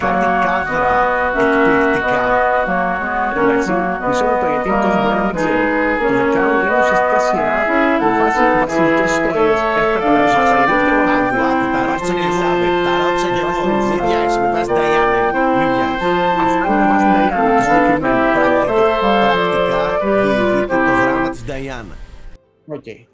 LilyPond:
<<
  \new Staff \with { instrumentName = "flute" } { \time 4/4 \tempo 4 = 90 cis''4 dis''4 e''4 dis''4 | cis''2 dis''2 | b'4 cis''4 dis''4 e''4 | fis''4 e''2 f''4 |
g''2 a''2~ | a''4 f''4 g''2 | a''4 g''4 f''4 e''8 d''8 | e''8 f''8 d''2 c''4 | }
  \new Staff \with { instrumentName = "oboe" } { \time 4/4 fis'1~ | fis'2. ais'4 | gis'4. fis'4. gis'4 | a'4 gis'4 cis''4 d''4~ |
d''4 c''2.~ | c''2 d''4 c''4~ | c''4. b'8 a'4 g'4 | c''2 b'4 g'4 | }
  \new Staff \with { instrumentName = "clarinet" } { \time 4/4 ais4 b4 cis'4 b4 | ais8 b8 cis'8 ais8 b4 ais4 | dis'4 cis'4 b4. e'8~ | e'8 dis'8 e'4 a'2 |
d'4 e'4 f'2~ | f'2. e'4 | f'8 e'8 d'4 c'8 d'8 e'4 | a'2 g'8 f'8 e'4 | }
  \new Staff \with { instrumentName = "bassoon" } { \time 4/4 fis4 b4 ais4 b4 | fis8 gis8 ais8 fis8 b4 g4 | gis4 ais4 b4 gis8 cis'8 | a8 b8 e4 a4 d'8 c'8 |
b4 c'4 f2~ | f8 g8 a4 ais4 c'4 | f4 g4 a8 b8 c'8 b8 | a8 g8 f4 g4 c4 | }
>>